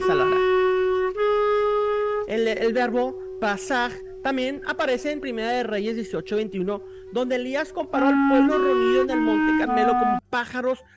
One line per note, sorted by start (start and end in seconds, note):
0.00 1.13 F#4
1.14 2.26 G#4
2.26 7.92 F#4
7.92 8.49 C#4
8.49 9.05 F#4
9.08 9.64 D#4
9.64 10.19 B3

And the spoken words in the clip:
salvará. El, el verbo pasaj también aparece en Primera de Reyes 18:21, donde Elías comparó al pueblo reunido en el monte Carmelo como pájaros